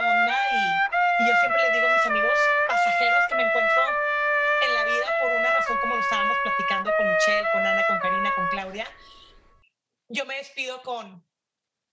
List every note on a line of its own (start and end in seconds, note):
0.00 0.29 F5
0.29 0.88 G5
0.91 1.49 F5
1.49 2.08 E5
2.08 2.68 D5
2.69 3.28 F5
3.30 3.87 E5
3.87 5.05 D5
5.06 5.65 E5
5.65 6.84 C#5
6.85 7.43 D#5
7.43 8.00 E5
8.00 8.59 C#5